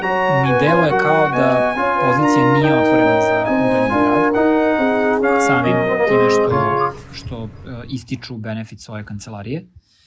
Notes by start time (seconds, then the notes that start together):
0.00 F#3 F#4 C#5 A#5
0.44 B3 B4 G#5
0.66 C#4 F4
0.88 F#3 F#4 A#4 F#5
1.32 B3 D#5 G#5
1.75 C#4 F4 C#5
1.96 B4
2.18 D4 A#4 A#5
2.59 D#4 G5
3.02 C#4
3.45 C4 C5 G#5
3.89 D4 F4 A#4
4.33 D#4 F#5
4.77 C4 G#4
5.20 C#4 F5
5.61 F#3 A#4 D#5
5.86 C4
5.97 A#3
6.05 G#3 C4 G#4
6.50 C#3 F4 C#5